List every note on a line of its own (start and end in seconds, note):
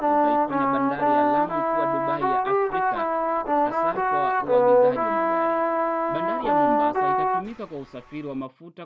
0.00 0.48 D4
0.48 0.98 C#4
0.99 1.49 D4
1.49 2.20 E4
2.20 2.45 F#4
2.45 2.70 G4
2.72 2.96 F#4
2.96 3.45 E4
3.46 3.70 D4
3.70 3.95 E4
3.95 4.45 F#4
4.45 4.95 B3
4.95 6.44 E4
6.45 6.94 D4
6.94 7.44 F#4